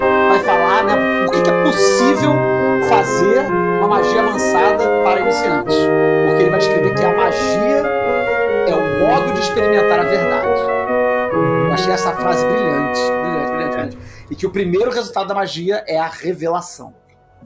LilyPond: <<
  \new Staff \with { instrumentName = "trumpet" } { \time 4/4 \tempo 4 = 138 c''4 d''4 dis''4 d''4~ | d''4 c''2.~ | c''4 d''4 dis''4 f''4~ | f''4 dis''2.~ |
dis''2 f''4. fis''8 | gis''2 dis''4 e''4 | fis''8 e''8 dis''4 cis''2 | dis''1 | }
  \new Staff \with { instrumentName = "horn" } { \time 4/4 g'4 d''4. c''4. | b'4 g'2 f'8 g'8 | gis'2 g'4 c''4 | ais'8 f'8 g'2 ais'4 |
c''8 cis''8 dis''4 cis''2~ | cis''2 c''4 cis''4~ | cis''4 b'2 ais'4 | b'1 | }
  \new Staff \with { instrumentName = "trombone" } { \time 4/4 dis'4 g'2 gis'4 | g'8 f'8 dis'4. d'8 c'4 | f'2 dis'2 | d'4 ais2 dis'4 |
gis'2. ais'4 | gis'1 | fis'2 gis'4 fis'4~ | fis'1 | }
  \new Staff \with { instrumentName = "tuba" } { \time 4/4 c'4 b4 c'4 f4 | g4 c4 c'8 ais8 gis8 g8 | f4 b4 c'8 ais8 gis4 | ais4 dis2 g4 |
gis8 ais8 c'8 gis8 cis'8 b8 ais8 gis8 | fis8 dis8 f8 fis8 gis4 cis'8 b8 | ais4 b4 e4 fis4 | b1 | }
>>